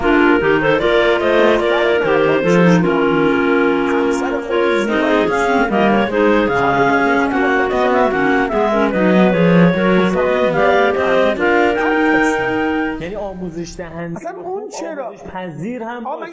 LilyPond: <<
  \new Staff \with { instrumentName = "clarinet" } { \time 4/4 \tempo 4 = 148 ais'4. c''8 d''4 dis''4 | d''4 c''2 ais'4~ | ais'2. cis''4 | dis''4 f''4 dis''8 cis''8 c''4 |
f''2 fis''4 dis''8 e''8 | fis''4 e''4 dis''4 cis''4~ | cis''4 dis''4 f''4 dis''4 | f''4 g''2. | }
  \new Staff \with { instrumentName = "clarinet" } { \time 4/4 f'4 g'8 a'8 ais'4 c''4 | ais'2 a'4 f'4~ | f'2. ais'4~ | ais'8 gis'4. ais'4 gis'4~ |
gis'2 fis'2~ | fis'4 gis'8 ais'8 b'2 | ais'4 b'4 d''4 c''4 | ais'1 | }
  \new Staff \with { instrumentName = "clarinet" } { \time 4/4 d'4 dis'4 f'2~ | f'4 g'4 f'8 dis'8 cis'4~ | cis'2. f'4 | dis'4 cis'8 c'8 ais4 dis'4 |
cis'2. b4 | cis'4 b8 cis'8 dis'8 b8 gis'4 | fis'2 g'2 | f'4 dis'2. | }
  \new Staff \with { instrumentName = "cello" } { \time 4/4 ais4 dis4 ais4 a4 | ais4 dis4 f4 ais4~ | ais1 | c'4 cis'4 g4 gis4 |
cis4 cis'4 ais4 b4 | ais4 gis4 fis4 f4 | fis4 b2 c'4 | d'4 dis'2. | }
>>